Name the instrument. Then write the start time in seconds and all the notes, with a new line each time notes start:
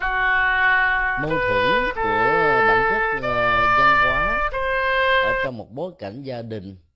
oboe
0.00 F#4
1.29 B4
1.95 A4
3.22 D5
4.52 C5